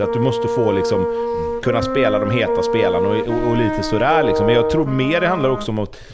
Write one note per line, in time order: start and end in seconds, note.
0.00 1.63 A#3
1.63 2.44 C4
2.44 3.25 A#3
3.27 4.07 D#4
4.07 4.84 D#3
4.84 5.65 G#3